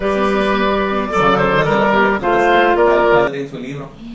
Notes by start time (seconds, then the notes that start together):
0.00 G3 G4 B4 D5
1.09 F#3 A4 D5
1.37 C5
1.64 G3 A#4
1.92 G4
2.20 A3 F4 C5 F5
2.74 A#3 A#4 D5